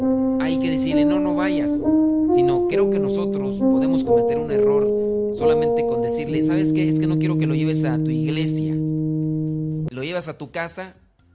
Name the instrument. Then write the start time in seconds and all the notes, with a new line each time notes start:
tuba
0.00 C4
0.90 D4
1.83 D#4
2.28 F4
2.70 G3
3.60 C4
4.06 A#3
4.48 G#3
5.39 A#3
6.27 D#3